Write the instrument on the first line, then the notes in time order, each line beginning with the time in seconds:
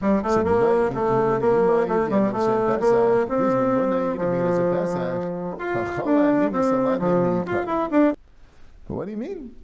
bassoon
0.01 G3
0.22 A3
0.43 A#3
0.94 A3
1.40 A#3
1.88 A3
2.10 G3
2.32 A3
2.80 A#3
3.28 C4
4.16 F3
5.58 F4
6.05 D4
6.51 C4
6.99 F3
7.45 F4
7.66 E4
7.90 D4